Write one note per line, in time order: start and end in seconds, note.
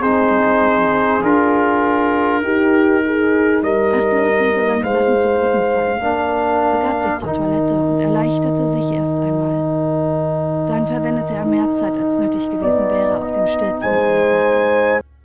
0.00 1.20 C4
0.00 1.21 D#4
0.00 2.40 G#4
0.00 1.22 C5
1.22 2.42 D4
1.22 2.42 F4
1.22 3.62 A#4
2.42 3.62 D#4
2.42 6.00 D#4
2.42 3.04 G4
3.04 3.64 G#4
3.62 4.82 G3
3.62 4.83 A#4
3.62 4.83 D#5
4.83 6.02 G#3
4.83 5.99 C5
4.83 7.23 F5
5.99 7.22 A#3
5.99 7.20 D4
5.99 12.59 A#4
7.23 11.42 D#3
7.23 15.01 D#4
7.23 13.80 G5
11.42 12.62 D#4
12.61 13.82 B3
12.61 13.21 D5
13.21 13.81 D#5
13.80 15.01 G#3
13.80 15.01 C5
13.80 15.00 G#5